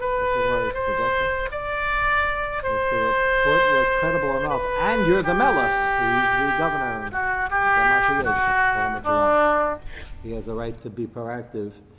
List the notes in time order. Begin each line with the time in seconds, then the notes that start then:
0.00 B4
0.73 C5
1.51 D5
2.62 C5
4.49 B4
5.23 G4
7.11 F#4
7.50 G4
8.24 F#4
9.04 D4